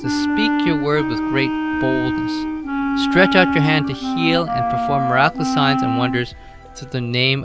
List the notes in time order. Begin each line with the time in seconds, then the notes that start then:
0.00 D4
0.93 D#4
2.64 C#4
3.99 C4
4.43 A#3
5.33 C4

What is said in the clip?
to speak your word with great boldness. Stretch out your hand to heal and perform miraculous signs and wonders through the name